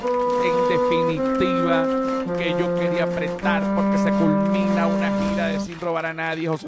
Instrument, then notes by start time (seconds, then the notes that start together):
bassoon
0.00 B3
1.15 C4
2.25 F3
3.41 G3